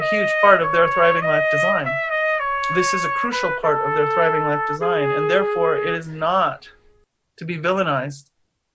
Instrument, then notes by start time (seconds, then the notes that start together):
trumpet
0.00 D#5
0.62 C#5
1.21 D#5
1.85 E5
2.10 D#5
2.39 C#5
3.31 B4
3.63 A4
4.81 G#4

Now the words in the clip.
huge part of their thriving life design. This is a crucial part of their thriving life design, and therefore it is not to be villainized.